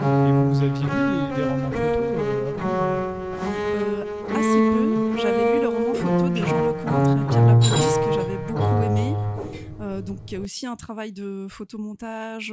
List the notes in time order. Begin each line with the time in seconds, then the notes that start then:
0.00 C#3
0.88 C#4
1.30 C4
1.74 A#3
2.17 G#3
2.60 F#3
3.45 G#3
4.31 A3
5.15 A#3
6.01 F3
6.46 D#3
6.90 C#3
7.29 A#2
7.75 D#3
8.58 G#2